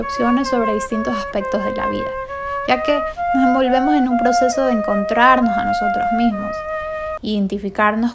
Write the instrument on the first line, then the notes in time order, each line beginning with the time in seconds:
flute
0.01 C#5
0.44 C5
0.89 C#5
1.39 C5
2.27 C#5
2.67 D#5
3.15 F5
3.61 F#5
4.09 F5
4.52 D#5
5.41 F5
6.30 D#5